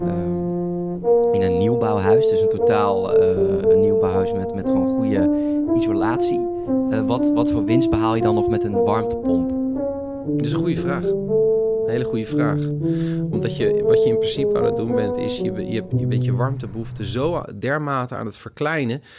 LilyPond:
\new Staff \with { instrumentName = "tuba" } { \time 4/4 \tempo 4 = 117 f2 ais2 | a4 ais4 a8 g8 a4 | ais4 c'4 d'4 e'4 | f'4 c'4 d'4 e'4 |
f'4 ais4 c'4 cis'4 | d8 e8 f8 g8 a2 | d4 e4 fis8 gis8 a4 | gis8 ais8 b4 fis4 b,4 | }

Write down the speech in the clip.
Um in een nieuwbouwhuis. Dus een totaal uh, een nieuwbouwhuis met, met gewoon goede isolatie. Uh, wat, wat voor winst behaal je dan nog met een warmtepomp? Dat is een goede vraag. Een hele goede vraag. Omdat je, wat je in principe aan het doen bent, is je, je, je bent je warmtebehoefte zo dermate aan het verkleinen.